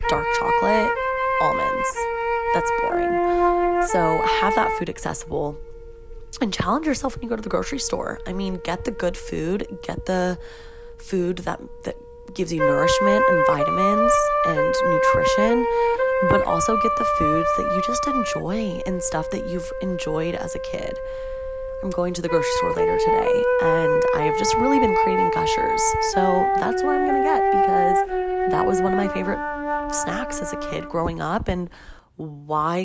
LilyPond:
\new Staff \with { instrumentName = "flute" } { \time 4/4 \tempo 4 = 62 ais'4 c''4 ais'4 f'4 | a'4 ais'2.~ | ais'1~ | ais'4 c''4 d''4 c''4 |
ais'8 c''8 d''2 c''4~ | c''2. b'8 a'8 | b'4 a'2 g'8 fis'8 | g'4 fis'4 d'2 | }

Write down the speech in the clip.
dark chocolate almonds. That's boring. So, have that food accessible and challenge yourself when you go to the grocery store. I mean, get the good food, get the food that that gives you nourishment and vitamins and nutrition, but also get the foods that you just enjoy and stuff that you've enjoyed as a kid. I'm going to the grocery store later today and I have just really been craving gushers. So that's what I'm going to get because that was one of my favorite snacks as a kid growing up and why